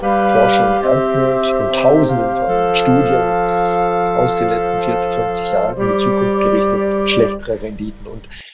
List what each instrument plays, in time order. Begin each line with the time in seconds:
0.00 bassoon G3, clarinet G4, oboe B4, flute F5
0.81 bassoon C4, oboe C5, flute E5
1.67 bassoon C3
2.07 flute F5
2.45 bassoon F3, clarinet A4
5.75 bassoon G3, clarinet G4, flute D5